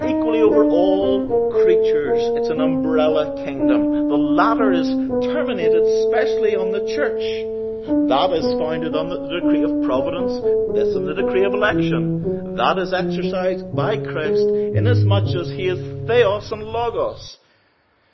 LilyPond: \new Staff \with { instrumentName = "tuba" } { \time 4/4 \tempo 4 = 118 dis'4 d'4 c'8 ais8 a4 | ais4 c'4 cis'4 d'4~ | d'4 c'4 b4 a4~ | a2.~ a8 d'8 |
cis'8 b4 cis'4 d'4 cis'8 | b8 a8 gis8 fis8 b4 e4 | fis4. f8 fis4 cis4 | gis4 gis,4 cis2 | }